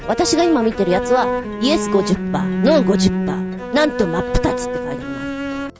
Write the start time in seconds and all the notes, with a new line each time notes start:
0.00 A#3
0.74 B3
1.43 G#3
2.15 F#3
3.58 B3
5.01 C#4